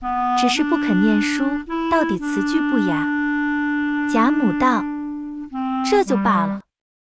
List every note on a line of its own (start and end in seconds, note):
0.02 0.55 B3
0.55 1.65 D4
1.66 2.18 E4
2.18 5.48 D4
5.50 6.03 C4
6.03 6.58 G3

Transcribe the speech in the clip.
只是不肯念书，到底词句不雅。”贾母道：“这就罢了，